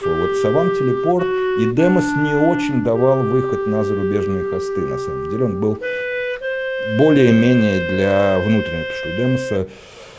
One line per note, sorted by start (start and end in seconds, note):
0.01 1.16 G4
1.16 1.74 F#4
1.74 2.91 D4
2.91 5.80 G4
5.80 6.38 B4
6.40 9.61 C5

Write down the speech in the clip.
Вот Савам Телепорт и Демос не очень давал выход на зарубежные хосты, на самом деле. Он был более-менее для внутреннего, Демоса